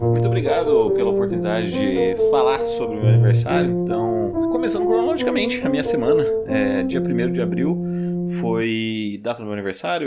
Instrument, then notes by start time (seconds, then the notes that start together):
tuba
0.00 A#2
0.45 A#3
0.64 A3
0.86 G3
1.30 F3
1.71 C4
1.94 A#3
2.16 A3
2.56 A#3
3.01 A#2
3.49 F3
3.89 F4
4.33 E4
4.76 F4
5.18 B3
5.62 C4
5.85 A#3
6.03 A3
6.48 C4
6.91 F3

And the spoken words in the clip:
Muito obrigado pela oportunidade de falar sobre o meu aniversário. Então, começando cronologicamente, a minha semana, é, dia 1 de abril, foi data do meu aniversário.